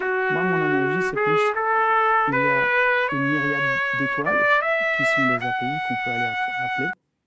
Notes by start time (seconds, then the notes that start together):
0.00 F#4
1.15 G#4
1.55 A4
2.31 B4
3.08 C#5
4.25 D5
4.61 E5
5.41 F#5